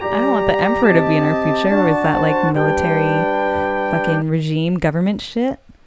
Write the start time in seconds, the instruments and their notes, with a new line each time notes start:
0.00 tuba G3, trombone G4, horn D5, trumpet A#5
0.84 tuba C4, horn D#5, trumpet A5
1.68 tuba D4, trombone F#4, horn D5
2.12 horn C5
2.54 tuba G3, trombone D4, horn B4, trumpet G5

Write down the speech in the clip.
I don't want the Emperor to be in our future. Or is that like military fucking regime government shit?